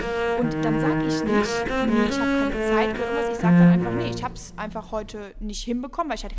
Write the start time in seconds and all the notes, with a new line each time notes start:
0.00 A#3
0.42 D#3
1.26 G#3
1.44 A#3
1.68 C4
1.88 G#3
2.09 C#4
2.53 A3
2.96 A#3
3.42 F3
3.80 A#2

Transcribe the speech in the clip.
Und dann sage ich nicht, nee, ich habe keine Zeit oder irgendwas. Ich sage dann einfach, nee, ich habe es einfach heute nicht hinbekommen, weil ich halt